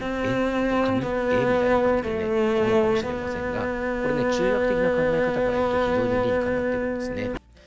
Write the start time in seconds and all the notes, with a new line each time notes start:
0.00 C4
1.02 B3
2.03 A3
3.02 B3